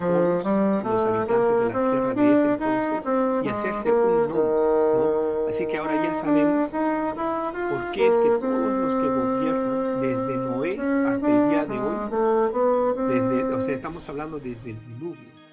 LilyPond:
\new Staff \with { instrumentName = "bassoon" } { \time 4/4 \tempo 4 = 139 f4 g4 a4 ais4 | c'4 d'4 dis'4 c'4 | gis4 ais4 dis2~ | dis4. dis'4 d'4 dis'8~ |
dis'8 e'4 f'4 ais4 c'8~ | c'1~ | c'4 cis'4 d'4 gis4 | a4 b4 c'2 | }